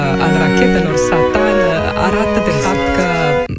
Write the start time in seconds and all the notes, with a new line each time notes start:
0.00 F#3 C#4 A#4 F#5
0.84 B3 D#4 F#4
0.91 B4
1.30 A#3 C#5
1.74 G#3 G#4 B4 D#5
2.60 C#4 F5
3.06 B3